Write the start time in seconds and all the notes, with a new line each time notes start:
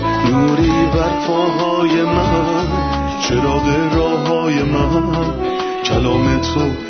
0.00 E4
0.30 B3
0.65 C#4
0.99 D4
1.31 E4
2.01 D4
2.65 C#4
3.33 D4
4.00 B3
4.68 E4
5.34 F#4
6.02 E4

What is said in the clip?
نوری بر پاهای من چراغ راه های من. کلام تو